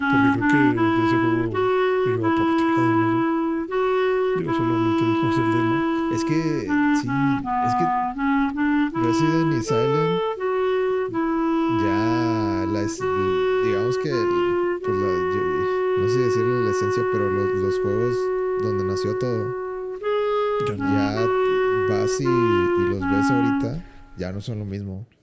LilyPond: \new Staff \with { instrumentName = "clarinet" } { \time 4/4 \tempo 4 = 81 cis'8 d'8 e'4 fis'4 e'4~ | e'4 fis'4 e'2~ | e'4 d'8 cis'8 b4 cis'8 d'8 | e'4 a'4 fis'4 e'4~ |
e'4. fis'4. f'4 | fis'1~ | fis'2. gis'4 | cis'8 fis'4. f'4 cis'4 | }